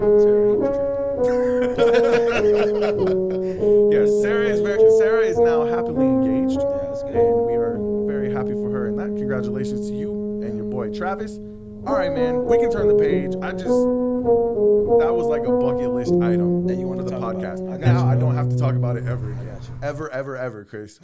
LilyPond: \new Staff \with { instrumentName = "tuba" } { \time 4/4 \tempo 4 = 101 gis4 cis'4 b4 ais4 | gis4 fis4 gis2 | a4 ais4 c'4 cis'4 | ais4 gis2.~ |
gis1 | cis'8 b8 ais8 gis8 fis4 b4 | ais8 gis8 ais4 b4 f4 | fis2 b,2 | }